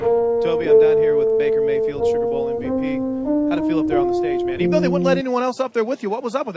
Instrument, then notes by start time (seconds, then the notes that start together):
tuba
0.00 A#3
0.65 A3
1.97 A#3
2.64 C4
3.25 D4
3.56 D#4
3.90 F4
4.58 F3